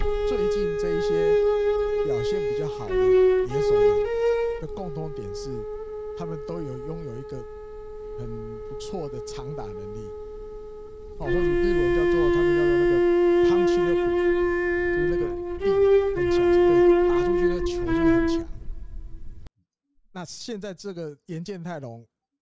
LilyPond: \new Staff \with { instrumentName = "viola" } { \time 4/4 \tempo 4 = 104 gis'1~ | gis'4 fis'4 gis'4 ais'4 | gis'1~ | gis'1~ |
gis'2.~ gis'8 f'8~ | f'1~ | f'2. g'4 | f'2. e'4 | }